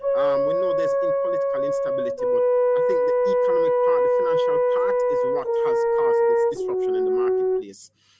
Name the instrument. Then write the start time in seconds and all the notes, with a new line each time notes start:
horn
0.00 C#5
2.18 B4
5.44 A#4
6.55 F#4